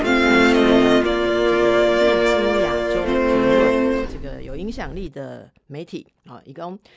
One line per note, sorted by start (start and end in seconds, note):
0.00 1.02 A3
0.00 1.03 C4
0.00 4.00 F4
0.00 0.53 F5
0.53 1.03 D#5
1.03 3.03 A#3
1.03 3.02 A#3
1.03 3.05 D5
3.02 4.02 A3
3.02 4.05 C4
3.02 4.07 C5